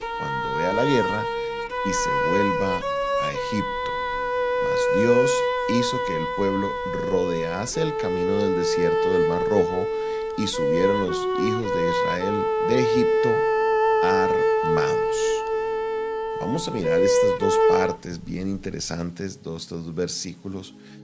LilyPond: \new Staff \with { instrumentName = "violin" } { \time 4/4 \tempo 4 = 107 ais'2. b'4~ | b'4 cis''4 b'2~ | b'1~ | b'4.~ b'16 a'2~ a'16~ |
a'2~ a'8. b'4 fis'16~ | fis'8. b'4 a'2~ a'16~ | a'1~ | a'2 b'4 a'4 | }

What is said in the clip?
cuando vea la guerra y se vuelva a Egipto. Mas Dios hizo que el pueblo rodease el camino del desierto del Mar Rojo y subieron los hijos de Israel de Egipto armados. Vamos a mirar estas dos partes bien interesantes, dos, estos dos versículos,